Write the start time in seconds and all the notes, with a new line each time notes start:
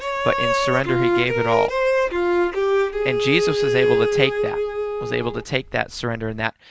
0.00 C#5
0.85 F4
1.27 A#4
1.69 C5
2.11 F4
2.53 G4
2.92 G#4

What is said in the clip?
but in surrender, He gave it all. And Jesus was able to take that was able to take that surrender and that